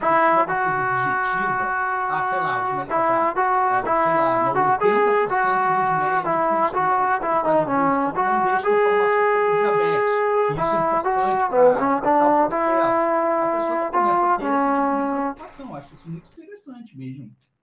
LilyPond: \new Staff \with { instrumentName = "trombone" } { \time 4/4 \tempo 4 = 125 e'4 fis'2.~ | fis'2 e'4 fis'4 | e'4. fis'8 gis'4 fis'4~ | fis'4 e'4 fis'4 e'8 dis'8 |
cis'4 fis'4 gis'2~ | gis'2 e'4 fis'4 | b8 cis'8 d'4 e'2~ | e'4 f'4 cis'2 | }